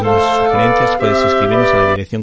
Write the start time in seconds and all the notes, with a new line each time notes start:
0.00 A3 A4 C5 F5
0.49 B3 D5
0.99 C4 G4 E5
1.50 B3 D5